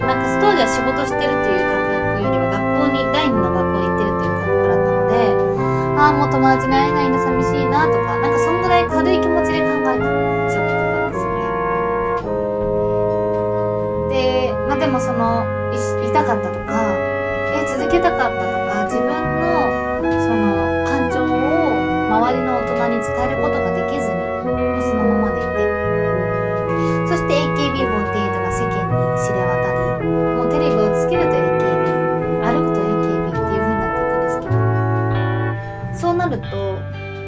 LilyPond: <<
  \new Staff \with { instrumentName = "trumpet" } { \time 4/4 \tempo 4 = 54 c''4 d''4 e''4 d''4~ | d''4 c''2 cis''4 | dis''4 f''4 cis''4 dis''4~ | dis''2. e''4 |
fis''4 dis''4 gis''4 fis''4 | e''2 dis''2 | cis''2 dis''4 gis'4 | a'4 gis'4 a'4 fis'4 | }
  \new Staff \with { instrumentName = "horn" } { \time 4/4 g'2. a'4 | g'2 a'4 ais'4 | gis'2 ais'4 c''4~ | c''2. cis''4~ |
cis''4 b'2.~ | b'16 cis''4.~ cis''16 b'2~ | b'4 ais'4 b'4 e'4 | fis'4 e'2. | }
  \new Staff \with { instrumentName = "trombone" } { \time 4/4 e'4 d'4 c'2 | b4 e'4 f'2 | dis'4 cis'8 dis'8 f'4 dis'4~ | dis'4 gis'2. |
fis'2 e'4 fis'4 | gis'4 fis'2 gis'4~ | gis'4 fis'2 b4~ | b2 a8 b8 cis'4 | }
  \new Staff \with { instrumentName = "tuba" } { \time 4/4 c'4 b4 c'4 f4 | g4 c4 f4 ais4 | c'4 cis'4 fis4 gis4~ | gis2. cis'4 |
ais4 b4 e'4 dis'4 | cis'4 ais4 b8 ais8 gis8 fis8 | e4 fis4 b,4 e4 | dis4 e4 cis4 a,4 | }
>>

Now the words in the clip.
なんか当時は仕事してるっていう感覚よりは学校に第二の学校に行ってるっていう感覚だったのでああもう友達に会えないんだ寂しいなとかなんかそんぐらい軽い気持ちで考えちゃってたんですよね。でまあでもその痛かったとかえ続けたかったとか自分のその感情を周りの大人に伝えることができずにもうそのままでいて。そして AKB48 が世間に知れ渡り もうテレビをつけると AKB 歩くと AKB っていう風になっていくんですけど そうなると